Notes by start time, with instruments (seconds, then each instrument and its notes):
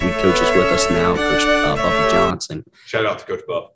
0.00 cello A3, viola A4, violin C#5 E5
0.26 cello B3
0.56 cello C#4
0.85 cello A3
1.15 cello D4, violin D5 F#5
1.72 cello A3, violin C#5 E5
2.02 viola G4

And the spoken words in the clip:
We coaches with us now, Coach uh, Buffy Johnson Shout out to Coach Buff.